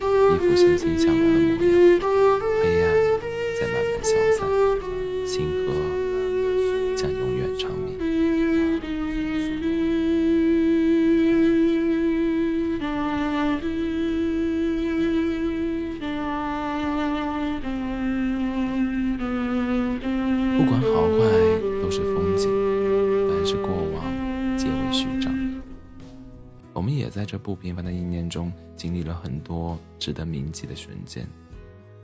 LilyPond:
\new Staff \with { instrumentName = "viola" } { \time 4/4 \tempo 4 = 75 g'8 f'8 e'4 f'8 g'8 a'4 | ais'4 a'8 g'8 fis'2~ | fis'2 e'4 dis'4 | e'1 |
d'4 e'2. | d'2 c'2 | b4 c'4 a4 g4~ | g2 c'2 | }